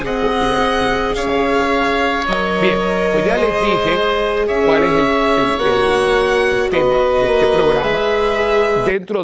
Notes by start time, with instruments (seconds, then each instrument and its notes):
0.00 bassoon C4, viola G#4, oboe D#5, violin F#5
1.14 bassoon C#4, oboe C#5, violin F5
2.26 bassoon F#3, viola A#4, violin D#5
3.35 bassoon G#3, viola G#4, oboe C5
4.47 bassoon C#4, oboe C#5, violin E5
5.57 bassoon A#3, viola F#4, violin F#5
6.71 bassoon B3, oboe B4, violin D#5
7.26 bassoon A#3
7.81 bassoon G#3, viola G#4, violin E5